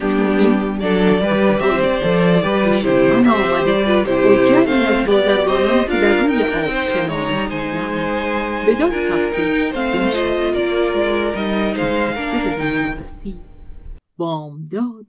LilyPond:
<<
  \new Staff \with { instrumentName = "violin" } { \time 4/4 \tempo 4 = 148 g'2 d''2 | e''8 d''2~ d''8 c''4 | e''4 d''4 c''4. f''8~ | f''8 d''4 dis''4 f''4 g''8~ |
g''4. ais''4 gis''4.~ | gis''2. g''4 | f''4 dis''4 d''2 | dis''4 f''2 g''4 | }
  \new Staff \with { instrumentName = "violin" } { \time 4/4 d'2 a'4 b'4 | c''2 b'4 g'4 | c''4. b'8 g'4. c''8~ | c''8 d''4 c''4 ais'4.~ |
ais'8 c''4 cis''4 c''4.~ | c''2 ais'2 | c''2 ais'2~ | ais'4 c''4 ais'2 | }
  \new Staff \with { instrumentName = "viola" } { \time 4/4 b2 d'4 g'4~ | g'4 a'4 g'8 f'8 e'4 | g'4. f'8 e'4. c'8~ | c'8 g'2 f'4 dis'8~ |
dis'1~ | dis'2 f'4 dis'4 | c'4 f'2. | dis'2 d'4 dis'4 | }
  \new Staff \with { instrumentName = "cello" } { \time 4/4 g2 fis4 g4 | c'4 f4 g4 c4 | c'4 g4 c4. a8~ | a8 b4 c'4 d'4 dis'8 |
d'8 c'8 ais8 gis8 g8 gis4.~ | gis2 d'4 dis'4 | a2 ais4 gis4 | g4 gis4 ais4 dis4 | }
>>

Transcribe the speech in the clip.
چوبین از تخته های کشتی پیش من آمد و با جمعی از بازرگانان که در روی آب شنا می کردند بدان تخته بنشستی. چون قصه به دینجا رسید بامداد